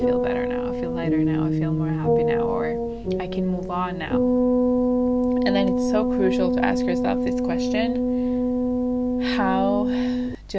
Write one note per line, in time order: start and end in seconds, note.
0.00 1.02 B3
1.02 2.04 D#3
2.04 3.04 A#3
3.04 4.08 F#3
4.10 10.31 B3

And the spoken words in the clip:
feel better now, I feel lighter now, I feel more happy now, or I can move on now and then it's so crucial to ask yourself this question How do